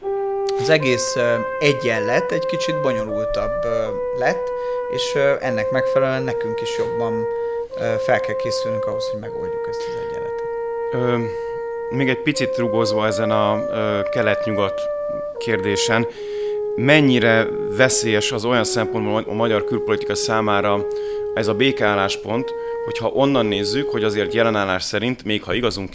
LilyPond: \new Staff \with { instrumentName = "horn" } { \time 4/4 \tempo 4 = 78 g'4 c''4. b'8 c''4 | d''4 b'2 c''4 | ais'2 c''2 | ais'1 |
c''4 d''2. | ais'4 gis'2. | fis'4 gis'2.~ | gis'4 ais'4 gis'2 | }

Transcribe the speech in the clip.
az egész egyenlet egy kicsit bonyolultabb lett, és ennek megfelelően nekünk is jobban fel kell készülnünk ahhoz, hogy megoldjuk ezt az egyenletet. Ö, még egy picit rugózva ezen a kelet-nyugat kérdésen, mennyire veszélyes az olyan szempontból a magyar külpolitika számára ez a békeálláspont, hogyha onnan nézzük, hogy azért jelenállás szerint, még ha igazunk